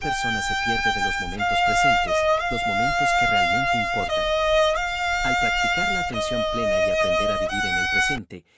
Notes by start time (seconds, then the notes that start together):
0.01 G5
1.39 F5
2.07 D#5
2.40 F5
4.08 D#5
4.75 F5
6.13 D#5
7.48 F#5